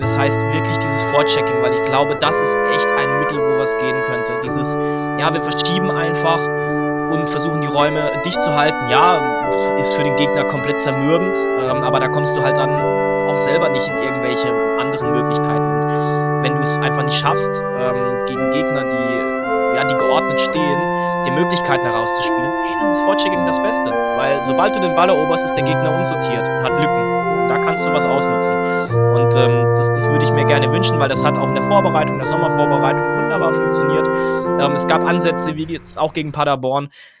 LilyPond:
<<
  \new Staff \with { instrumentName = "trumpet" } { \time 4/4 \tempo 4 = 54 e''2 d''4 cis''4 | d''2. e''8 fis''8~ | fis''8 e''2 d''4 e''8~ | e''4. d''2~ d''8~ |
d''8 e''4 f''8 e''8 a''4.~ | a''4. g''2~ g''8 | f''2 d''2 | c''4 ais'2 a'4 | }
  \new Staff \with { instrumentName = "horn" } { \time 4/4 a'2 b'4 a'4~ | a'2.~ a'8 d''8~ | d''8 b'4 a'8 g'8 fis'4 b'8~ | b'8 a'2. b'8~ |
b'8 c''2.~ c''8~ | c''8 d''4. c''4. ais'8~ | ais'8 g'8 a'4 f'2 | e'4 f'4 g'4 f'4 | }
  \new Staff \with { instrumentName = "trombone" } { \time 4/4 cis'2 f'4 e'4 | fis'2. e'8 d'8~ | d'4. cis'4 d'4.~ | d'8 cis'4 fis'2 g'8~ |
g'4. c'4 f'4.~ | f'2. e'4 | f'4 c'4 ais4 a4 | g4 d'4 c'2 | }
  \new Staff \with { instrumentName = "tuba" } { \time 4/4 a,4 a4 gis4 a4 | d2 d'4 cis'8 b8 | a8 g4 a4 d4 g8~ | g8 a4 d2 g8~ |
g8 c'4 a8 g8 f4 f'8 | e'8 d'8 c'8 ais8 c'4 c4 | f2 ais,2 | c4 d4 e4 f4 | }
>>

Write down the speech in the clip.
Das heißt wirklich dieses Vorchecking, weil ich glaube, das ist echt ein Mittel, wo was gehen könnte. Dieses, ja, wir verschieben einfach und versuchen die Räume dicht zu halten. Ja, ist für den Gegner komplett zermürbend, ähm, aber da kommst du halt dann auch selber nicht in irgendwelche anderen Möglichkeiten. Und wenn du es einfach nicht schaffst, ähm, gegen Gegner, die ja, die geordnet stehen, dir Möglichkeiten herauszuspielen, ey, dann ist Vorchecking das Beste. Weil sobald du den Ball eroberst, ist der Gegner unsortiert und hat Lücken. So, und da kannst du was ausnutzen. Und ähm, das, das würde ich mir gerne wünschen, weil das hat auch in der Vorbereitung, der Sommervorbereitung wunderbar funktioniert. Ähm, es gab Ansätze, wie jetzt auch gegen Paderborn,